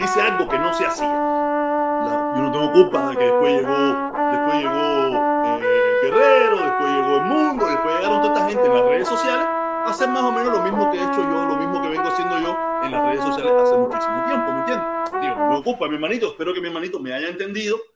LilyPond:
\new Staff \with { instrumentName = "trombone" } { \time 4/4 \tempo 4 = 123 fis'4 e'4 d'2~ | d'2 cis'8 b4 cis'8~ | cis'8 d'4 e'4 d'4 b'8~ | b'8 a'4 fis'2 e'8~ |
e'8 d'4 b4 e'4.~ | e'8 fis'4 e'8 d'8 cis'4.~ | cis'8 fis'4 e'4 d'8 cis'8 b8~ | b8 e'2~ e'8 fis'8 d'8 | }